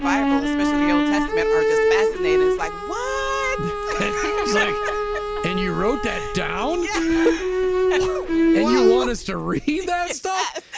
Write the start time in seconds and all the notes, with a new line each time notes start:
0.00 C#4
0.42 D4
1.28 A4
2.14 F#4
2.59 G#4
6.94 E4
7.39 F#4
8.28 E4
8.66 F#4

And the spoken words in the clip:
Bible, especially the Old Testament, are just fascinating. It's like, what? It's like, and you wrote that down? And you want us to read that stuff?